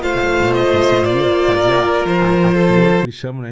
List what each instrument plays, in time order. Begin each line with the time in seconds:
0.00 cello A3, viola F4, violin C5 F5
0.54 violin D#5
1.04 cello A#3, violin D5
1.54 violin A#4
2.04 cello F3, violin C5
2.54 violin A4